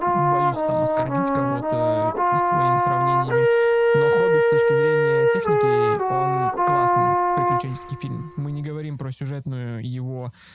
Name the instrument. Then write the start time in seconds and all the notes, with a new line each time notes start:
trombone
0.00 F4
0.54 D#4
1.08 C#4
1.61 D#4
2.17 F4
3.30 A#4
5.44 G#4
5.99 F#4
6.56 F4